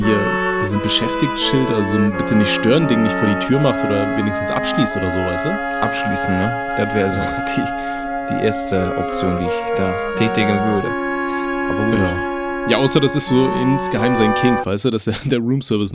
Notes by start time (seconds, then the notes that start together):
0.00 F#3 F#4 A4 C#5
0.69 G#3 E4 B4
1.39 A3 C#5
1.75 A4
2.09 F3 C#4 G#4
2.77 F#3 A4 D#5
3.46 C#3 G#4 E5
4.18 G#3 D#5
4.55 C4
4.88 C#3 C#4 E5
5.56 F5
8.02 C#4
8.73 G#4 C#5
9.06 C4
9.42 A#3 A#4
9.78 G#3
10.13 F#3 F#5
10.81 C#4 F4 G#5
13.24 F#3 F#4 A5
13.92 B3 D5 G5